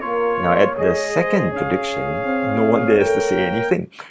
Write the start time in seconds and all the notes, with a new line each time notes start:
0.00 A#3 F4 A#4 C#5
0.37 C#5
0.76 G#3 G#4 D#5
1.14 C5
1.49 C#4 C#5 F5
2.24 C4
2.98 A3 A#4 G5
3.36 A#3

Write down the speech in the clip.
Now, at the second prediction, no one dares to say anything,